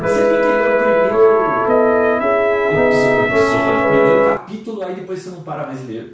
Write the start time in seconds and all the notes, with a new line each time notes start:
0.00 G#3 E4 B4
1.09 A3 A4 C#5
1.66 B3 D#5
2.20 C#4 G#4 E5
2.74 B3 D#4
3.28 A3 C#4 A4
3.81 G#3 B4